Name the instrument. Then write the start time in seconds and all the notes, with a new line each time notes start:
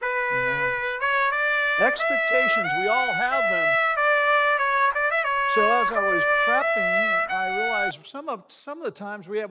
trumpet
0.01 B4
1.00 C#5
1.31 D5
1.98 E5
2.64 F#5
3.31 E5
3.96 D5
4.58 C#5
4.94 D5
5.11 E5
5.24 C#5
5.94 D5
6.60 E5
7.28 F#5